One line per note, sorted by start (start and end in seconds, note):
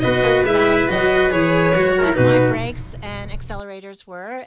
0.00 0.23 B3
0.00 0.45 F#4
0.00 1.94 B4
0.00 0.43 D#5
0.23 0.44 A#3
0.44 0.86 G#3
0.44 0.87 E4
0.44 0.88 E5
0.87 1.32 F#3
0.87 1.30 F#4
0.87 1.31 D#5
1.30 1.74 E3
1.30 1.73 G#4
1.30 2.14 C#5
1.74 2.17 F#3
1.74 2.04 F#4
1.97 2.16 A#4
2.04 2.13 E4
2.13 2.60 B2
2.13 2.55 D#4
2.13 2.59 F#4
2.13 2.56 B4